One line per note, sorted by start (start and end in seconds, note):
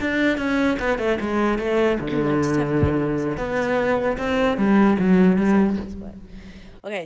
0.00 0.37 D4
0.37 0.77 C#4
0.79 0.98 B3
0.98 1.18 A3
1.20 1.58 G#3
1.58 1.98 A3
2.00 3.37 D3
3.37 4.17 B3
4.17 4.57 C4
4.57 4.97 G3
4.99 5.36 F#3
5.36 5.76 G3